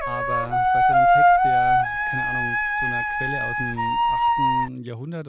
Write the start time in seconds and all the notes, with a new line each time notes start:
0.00 C#5
0.50 F#5
0.92 F5
1.37 F#5
1.82 G#5
3.76 A#5